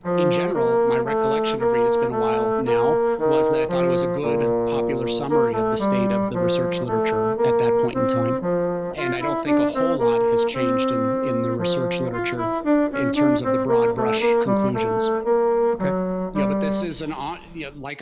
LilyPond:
\new Staff \with { instrumentName = "bassoon" } { \time 4/4 \tempo 4 = 114 f4 ais4 a4 ais4 | a4 ais4 dis4 f4 | ais,2 ais8 a8 g4 | f4 a4 ais4 c'4 |
f4 f'8 e'8 d'8 c'8 ais4 | c'2 f4 f'8 e'8 | d'8 cis'8 d'8 c'8 ais8 a8 ais8 g8 | a4 ais4 fis4 g4 | }